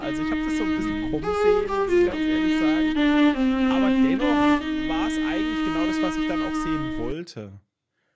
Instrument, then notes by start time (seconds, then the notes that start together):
viola
0.02 D#4
1.23 G#4
1.68 G4
1.88 F4
2.12 D#4
2.95 D4
3.34 C4
4.21 D4
4.60 D#4